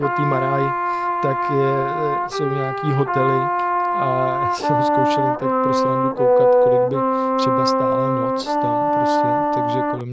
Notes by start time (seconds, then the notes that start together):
0.01 F4
2.31 G4
3.06 F4
4.62 D4
5.40 C4
6.15 B3
6.91 C4
8.44 D4